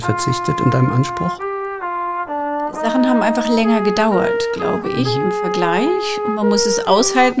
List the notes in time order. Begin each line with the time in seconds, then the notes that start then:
0.02 F4
1.39 G4
1.81 F4
2.27 D4
2.75 D#4
3.63 G#4
4.11 A#4
4.58 G#4
4.83 G4
5.04 G#4
6.41 A#4
6.86 G4